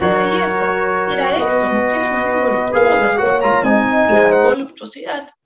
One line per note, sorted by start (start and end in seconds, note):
0.00 1.36 F#3
0.00 2.72 F#4
0.00 1.35 A#4
0.00 1.37 C#5
1.36 2.72 B3
1.36 3.19 B4
1.36 2.74 D#5
2.72 2.96 A#3
2.72 3.17 G#4
2.72 3.17 F5
2.96 3.19 G#3
3.17 3.62 A#3
3.17 3.40 F#4
3.17 3.63 C#5
3.17 3.40 F#5
3.41 3.64 F4
3.41 3.63 A#5
3.62 4.07 C4
3.62 4.54 D#4
3.62 4.09 D#5
3.62 4.31 G#5
4.09 4.54 G#3
4.09 4.54 C5
4.31 4.54 F#5